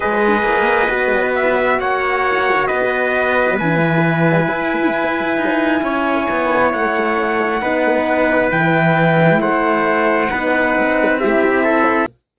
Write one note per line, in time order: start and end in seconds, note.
0.00 0.43 G#3
0.00 0.89 G#4
0.00 1.78 B4
0.00 1.32 D#5
0.43 0.87 A#3
0.89 1.79 B3
0.89 3.58 F#4
1.35 1.79 E5
1.79 2.68 A#3
1.79 2.67 C#5
1.79 2.66 F#5
2.66 3.60 B3
2.66 5.81 B4
2.66 3.56 D#5
3.58 4.47 E3
3.58 7.60 E4
3.58 6.71 G#5
4.47 5.36 E4
5.36 5.81 D#4
5.82 6.27 C#4
5.82 7.61 C#5
6.30 6.73 B3
6.72 7.61 A3
6.72 8.51 F#5
7.60 8.51 B3
7.60 8.50 D#4
7.60 9.40 B4
8.50 9.39 E3
8.50 10.29 E4
8.50 9.40 G5
9.39 10.29 A3
9.39 10.30 C5
9.39 11.19 F#5
10.30 10.75 B3
10.30 11.20 D#4
10.30 11.20 B4
10.75 12.06 C4
11.19 12.06 E4
11.19 11.63 G4
11.19 12.06 E5
11.63 12.06 A4